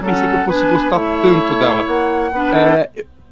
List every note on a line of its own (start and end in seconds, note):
0.00 0.45 F#3
0.00 0.48 C#4
0.00 0.49 A4
0.00 0.49 F#5
0.45 0.92 B3
0.45 0.94 D4
0.45 0.91 B4
0.45 0.95 G#5
0.91 1.85 A3
0.91 2.32 E4
0.91 2.30 C#5
0.91 1.87 E5
1.87 2.31 A#3
1.87 2.77 F#5
2.31 2.77 B3
2.31 2.77 D4
2.31 2.54 B4
2.54 2.77 A4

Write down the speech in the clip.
pensei que eu fosse gostar tanto dela. É,